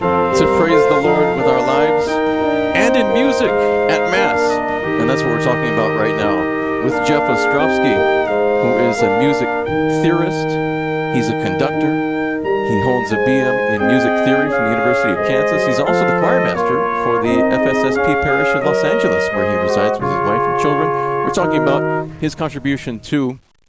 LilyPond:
<<
  \new Staff \with { instrumentName = "trumpet" } { \time 4/4 \tempo 4 = 87 f''2. g''4~ | g''4 f''4. dis''4.~ | dis''2 f''4 g''4 | f''2 g''2~ |
g''2 ais''4 gis''4 | g''4 f''4 dis''4 f''8 dis''8 | cis''4 dis''4 f''4 dis''4~ | dis''4 cis''2 ais'4 | }
  \new Staff \with { instrumentName = "horn" } { \time 4/4 a'8 ais'8 c''8 a'8 ais'2 | c''2 ais'2~ | ais'2~ ais'8 gis'8 g'4 | c''4 ais'2.~ |
ais'2. c''4 | dis''4 cis''4 c''2 | ais'4. gis'4 cis''4. | c''4 gis'2 fis'4 | }
  \new Staff \with { instrumentName = "trombone" } { \time 4/4 c'4 f'8 dis'8 d'4 dis'4~ | dis'2 d'4 g'4~ | g'2 d'4 dis'4~ | dis'4 d'4 dis'2~ |
dis'1 | gis'2. a'4 | f'4 dis'4 cis'8 gis'8 ais'4 | gis'8 fis'8 f'2 dis'4 | }
  \new Staff \with { instrumentName = "tuba" } { \time 4/4 f8 g8 a8 f8 ais4 dis'8 d'8 | c'8 ais8 gis4 ais4 dis4~ | dis4 dis'4 ais4 c'8 ais8 | gis4 ais4 dis2~ |
dis4 dis'4 g4 gis4 | c'4 cis'4 gis8 fis8 f4 | ais4 c'4 cis'4 fis4 | gis4 cis2 dis4 | }
>>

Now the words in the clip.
to praise the Lord with our lives and in music at Mass. And that's what we're talking about right now with Jeff Ostrovsky, who is a music theorist. He's a conductor. He holds a BM in music theory from the University of Kansas. He's also the choir master for the FSSP parish in Los Angeles, where he resides with his wife and children. We're talking about his contribution to